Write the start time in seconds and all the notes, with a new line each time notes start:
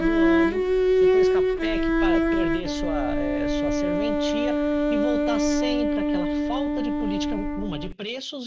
0.00 E4
0.51 F#4
1.58 E4
2.62 D4